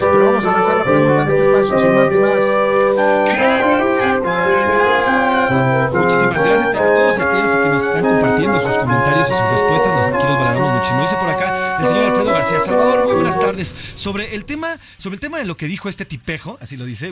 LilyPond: <<
  \new Staff \with { instrumentName = "trumpet" } { \time 4/4 \tempo 4 = 142 d''1 | dis''4 d''2 g''4~ | g''2 gis''2 | g''2 f''4 g''4 |
gis''4 f''4. fis''8 gis''8 fis''8 | f''8 fis''8 gis''4 ais''2 | gis''4 ais''2 fis''4 | d''4 e''4 d''4 cis''4 | }
  \new Staff \with { instrumentName = "horn" } { \time 4/4 b'4 a'8 b'8 c''4 b'4 | c''4 b'2. | c''1~ | c''4. ais'8 gis'4 ais'4 |
c''4 gis'2.~ | gis'4 cis''2.~ | cis''1 | b'4. ais'8 b'4. ais'8 | }
  \new Staff \with { instrumentName = "trombone" } { \time 4/4 g'4 a'4 g'8 fis'8 g'4~ | g'2. d'4 | e'8 f'8 g'4 f'2~ | f'4 e'4 c'4 cis'4 |
dis'4 cis'2 dis'4 | cis'8 dis'8 f'4 fis'2 | f'4 fis'2.~ | fis'4 e'4 fis'4 g'8 fis'8 | }
  \new Staff \with { instrumentName = "tuba" } { \time 4/4 g4 fis4 d4 g4 | c'4 g2. | c'8 d'8 e'8 c'8 f8 g8 gis8 ais8 | c'4 c4 f4 ais4 |
gis4 cis'2 c'4 | cis'4 cis4 fis8 gis8 ais8 b8 | cis'4 fis2. | b4 cis'4 b4 e8 fis8 | }
>>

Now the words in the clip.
Pero vamos a lanzar la pregunta en este espacio sin más ni más. ¿Qué dice el público? Muchísimas gracias a todos y a todos que nos están compartiendo sus comentarios y sus respuestas. Los, aquí los valoramos muchísimo. Dice por acá el señor Alfredo García. Salvador, muy buenas tardes. Sobre el tema, sobre el tema de lo que dijo este tipejo, así lo dice,